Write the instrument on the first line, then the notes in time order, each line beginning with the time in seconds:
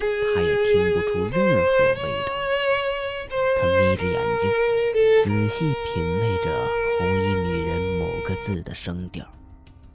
violin
0.00 G#4
1.31 C5
1.95 C#5
3.30 C5
3.97 A#4
4.93 A4
5.28 A#4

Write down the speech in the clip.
她也听不出任何味道。她眯着眼睛。仔细品味着红衣女人某个字的声调。